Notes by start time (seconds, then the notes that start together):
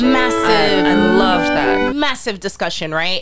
0.00 C#4 E4 A4 E5
0.63 D4 F#5
0.99 C#4
1.30 B3 D5 G5
1.58 G3 B4 F#5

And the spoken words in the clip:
a massive I, I loved that. massive discussion, right?